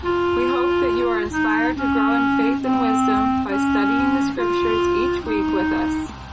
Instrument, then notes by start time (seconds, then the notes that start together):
clarinet
0.02 F4
1.30 D#4
1.75 C#4
2.61 C4
3.47 C#4
4.35 F4
5.22 D#4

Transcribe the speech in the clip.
We hope that you are inspired to grow in faith and wisdom by studying the scriptures each week with us.